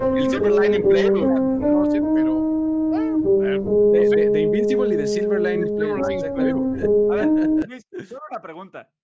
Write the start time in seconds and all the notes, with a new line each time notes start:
0.00 C4
0.39 G#3
0.83 G3
1.20 C4
1.61 D4
2.02 D#4
3.24 G3
3.66 G#3
5.96 C#4
6.36 C4
6.81 G#3
7.21 D#4